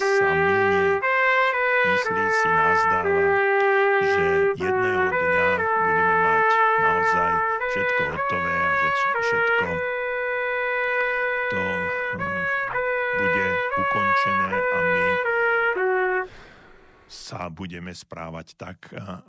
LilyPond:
\new Staff \with { instrumentName = "trumpet" } { \time 4/4 \tempo 4 = 118 g'2 c''4 b'4 | a'2 g'2~ | g'4 fis'4 b'4 a'4~ | a'2. b'4 |
cis''2 ais'4 b'4~ | b'1 | cis''4 b'2 cis''4~ | cis''8 b'4. ais'4 fis'4 | }